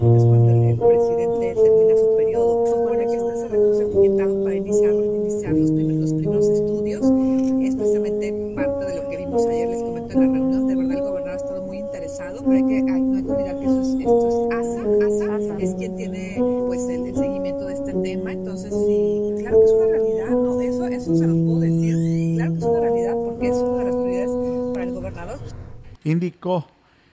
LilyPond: \new Staff \with { instrumentName = "tuba" } { \time 4/4 \tempo 4 = 77 ais,4 ais4 a4 ais4~ | ais8 gis8 g4 gis4 dis4 | gis4 c'4 gis4 cis'4 | ais4 c'4 cis'2 |
c'4 cis'8 c'8 ais4 gis4 | fis4 b4 cis'4 fis4 | gis4 a4 b4 e4~ | e4 ais4 b2 | }